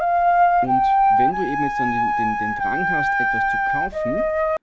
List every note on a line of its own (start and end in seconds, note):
0.00 0.65 F5
0.66 1.30 G5
1.30 2.58 G#5
2.58 3.89 G5
3.92 4.57 D#5